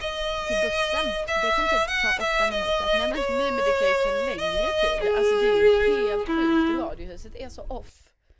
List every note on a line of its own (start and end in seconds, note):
0.00 1.25 D#5
1.27 1.87 E5
1.87 2.18 F#5
2.20 2.51 E5
2.51 3.13 D#5
3.15 4.38 C#5
4.38 5.00 D#5
5.00 6.25 G#4
6.27 6.89 E4